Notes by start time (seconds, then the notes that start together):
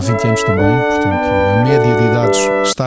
0.00 C#4 E4 A4
0.07 E5
0.56 D4 F#5
1.10 B3 B4 G5
1.65 A3 F#4 F#5
2.19 G3 B4 E5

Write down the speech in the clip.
20 anos também, portanto, a média de idades está